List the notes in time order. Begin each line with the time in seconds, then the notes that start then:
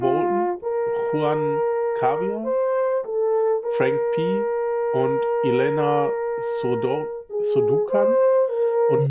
0.00 F4
0.62 A#4
2.43 C5
3.04 A4
3.63 A#4
7.29 G#4
7.88 C5
8.48 A#4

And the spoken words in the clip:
Bolton, Juan Cavia, Frank P. und Elena Sodo Sodukan und mhm.